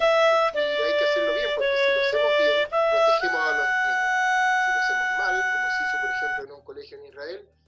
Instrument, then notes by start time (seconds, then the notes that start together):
clarinet
0.00 E5
0.54 D5
1.60 C#5
2.13 D5
2.71 E5
3.20 F#5